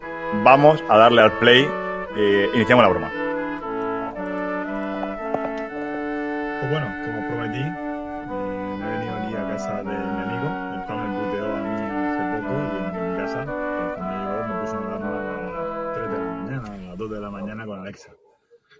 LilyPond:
<<
  \new Staff \with { instrumentName = "flute" } { \time 4/4 \tempo 4 = 116 b'2 cis''4 d''4 | b'4 cis''4 b'4 a'4 | d''4 e''2 fis''4~ | fis''1~ |
fis''4 g''8 fis''8 e''4 fis''4~ | fis''2 e''4 fis''4 | e''2 d''4 e''8 d''8 | cis''4 b'2 a'4 | }
  \new Staff \with { instrumentName = "oboe" } { \time 4/4 gis'2 a'2 | b'4. a'4 gis'8 e'4 | a'4 b'4 a'2~ | a'1 |
b'2. ais'4~ | ais'4 b'4. a'4. | b'4 a'8 g'8 fis'4 e'4~ | e'4 fis'4 e'2 | }
  \new Staff \with { instrumentName = "clarinet" } { \time 4/4 e'2. fis'4 | e'2 d'4 cis'4 | d'2 cis'4 d'4~ | d'1~ |
d'2 cis'8 b8 cis'4~ | cis'4 d'4 e'4 d'4~ | d'4 cis'4 d'4 b4 | a4. gis16 fis16 gis4 cis'4 | }
  \new Staff \with { instrumentName = "bassoon" } { \time 4/4 e2 a8 gis8 fis4 | gis4 a4 e4 a,4 | fis4 g4 a4 d4~ | d2. d'4 |
b4 e8 fis8 g4 fis4~ | fis4 b4 cis'4 d'4 | g4 a4 b4 gis4 | a4 d4 e4 a,4 | }
>>